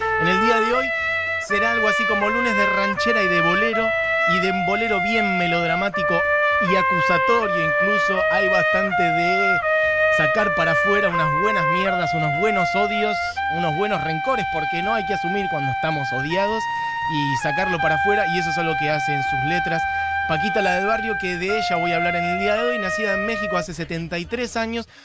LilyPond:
\new Staff \with { instrumentName = "trumpet" } { \time 4/4 \tempo 4 = 81 a'4 e''4 d''4 c''4 | d''4 e''4 f''2 | d''4 c''4 d''4 dis''4 | f''4 dis''4 d''4 c''4 |
f''2 g''2~ | g''2 ais''4. gis''8 | g''1~ | g''4 f''4. dis''4. | }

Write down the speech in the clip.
En el día de hoy será algo así como lunes de ranchera y de bolero, y de bolero bien melodramático y acusatorio incluso, hay bastante de sacar para afuera unas buenas mierdas, unos buenos odios, unos buenos rencores, porque no hay que asumir cuando estamos odiados y sacarlo para afuera, y eso es algo que hace en sus letras. Paquita la del barrio, que de ella voy a hablar en el día de hoy, nacida en México hace 73 años,